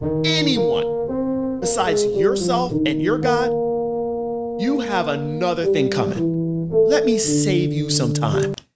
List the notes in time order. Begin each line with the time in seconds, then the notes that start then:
0.01 D#3
0.55 A#3
1.08 C4
1.62 A#3
1.85 G#3
2.14 G3
2.40 F3
2.70 D#3
3.21 A#3
5.62 G3
6.16 E3
6.71 A3
7.24 D3
8.31 G3